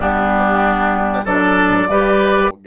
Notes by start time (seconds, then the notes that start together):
0.00 G3 B3 D4 G4
1.24 F#3 D4 A4 D5
1.89 G3 G4 B4